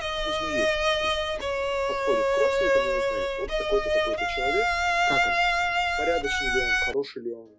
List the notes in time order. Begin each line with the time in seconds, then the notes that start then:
0.00 D#5
1.40 C#5
3.49 D#5
4.17 F5
6.23 F#5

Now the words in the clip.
узнают. То есть подходит к родственникам и узнает, вот такой-то, такой-то человек, как он, порядочный ли он, хороший ли он,